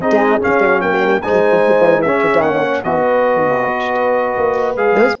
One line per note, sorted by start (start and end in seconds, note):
0.00 0.41 C4
0.00 0.40 D#4
0.00 0.82 G#4
0.00 0.41 D#5
0.40 1.21 C#4
0.40 0.82 C#4
0.40 0.81 F5
0.81 1.22 A#3
0.81 1.23 A#4
0.81 1.21 G5
1.21 2.05 G#3
1.21 2.04 D#4
1.21 2.02 C5
1.21 2.01 G#5
2.01 2.41 C#4
2.01 2.84 C#4
2.01 2.43 G#4
2.01 2.41 E5
2.41 2.82 A#3
2.41 2.84 C#5
2.41 2.82 F#5
2.83 4.36 B3
2.83 4.77 F#4
2.83 5.15 B4
2.83 4.76 D#5
4.36 4.76 A#3
4.76 5.15 G#3
4.76 5.15 G#4
4.76 5.15 F5